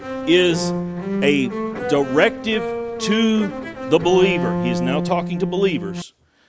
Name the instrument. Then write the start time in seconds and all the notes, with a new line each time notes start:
double bass
0.00 C4
0.52 F3
1.00 G3
1.50 A3
1.78 B3
2.00 C4
2.51 A#3
2.99 A3
3.40 D4
3.50 C4
3.62 E4
3.75 C4
4.01 F3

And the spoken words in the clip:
is a directive to the believer. He is now talking to believers.